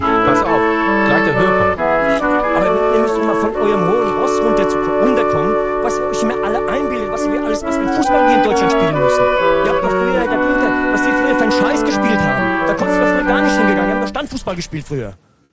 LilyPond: <<
  \new Staff \with { instrumentName = "flute" } { \time 4/4 \tempo 4 = 136 a'8 b'8 cis''2 d''4 | e''4 d''2 cis''4 | d''1~ | d''1~ |
d''4~ d''16 e''8 fis''8 g''4 fis''8 e''16~ | e''16 d''4 cis''4.~ cis''16 b'4~ | b'1 | cis''4 d''4 b'2 | }
  \new Staff \with { instrumentName = "oboe" } { \time 4/4 e'4 a'2. | gis'4 fis'8 gis'8 a'2~ | a'1~ | a'1~ |
a'2~ a'16 b'4 cis''8.~ | cis''16 b'2 ais'4 fis'8.~ | fis'2. g'4~ | g'4 a'4 g'2 | }
  \new Staff \with { instrumentName = "clarinet" } { \time 4/4 cis'8 d'8 e'2 fis'4 | b8 cis'8 d'8 e'8 fis'4 e'4 | fis'1~ | fis'1~ |
fis'4~ fis'16 e'4 d'4 cis'8.~ | cis'16 fis'4 g'4 fis'8. e'16 d'8.~ | d'1 | e'4 d'2. | }
  \new Staff \with { instrumentName = "bassoon" } { \time 4/4 a,4 a4 g4 fis4 | e4 b4 a2 | d1~ | d1~ |
d16 d'4 cis'4 b4 ais8.~ | ais16 b4 e4 fis4 b,8.~ | b,2 b8 a8 g4 | fis8 e8 fis4 g2 | }
>>